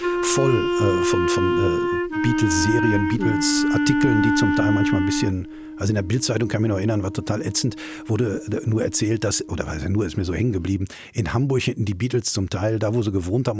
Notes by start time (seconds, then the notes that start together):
0.00 F4
2.09 D#4
3.18 D4
5.31 D#4